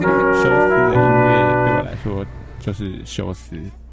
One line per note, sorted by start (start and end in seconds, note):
0.00 0.92 F#3
0.00 0.48 C#4
0.00 1.85 F#4
0.00 0.93 A#4
0.48 0.69 D4
0.69 0.92 E4
0.93 1.86 B2
0.93 1.86 D4
0.93 1.86 B4